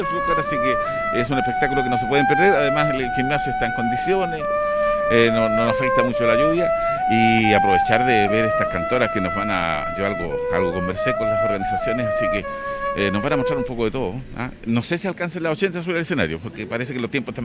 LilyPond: \new Staff \with { instrumentName = "flute" } { \time 4/4 \tempo 4 = 140 cis''4 d''4 e''4 fis''4~ | fis''4 g''4 e''4 fis''4~ | fis''2~ fis''16 d''4.~ d''16~ | d''16 e''4 c''4 d''4 e''8.~ |
e''16 fis''4 g''4 fis''4 dis''8.~ | dis''16 e''2.~ e''8. | b'4 cis''8 dis''8 e''4 fis''8 e''8 | dis''4 cis''2 b'4 | }